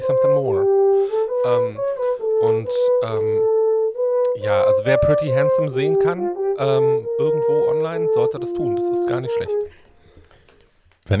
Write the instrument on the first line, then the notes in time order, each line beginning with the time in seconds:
horn
0.00 C5
0.43 G4
1.09 A4
1.28 B4
1.74 C#5
1.96 B4
2.20 A4
2.64 B4
3.10 A4
3.94 B4
4.40 C5
4.84 D5
5.26 C5
5.71 G4
6.16 F4
6.35 G4
6.58 A4
7.02 A#4
7.92 A4
8.36 F4
9.23 A#4
9.45 G#4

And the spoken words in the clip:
something more. Ähm, und ähm, ja, also wer Pretty Handsome sehen kann, ähm, irgendwo online, sollte das tun. Das ist gar nicht schlecht. Wenn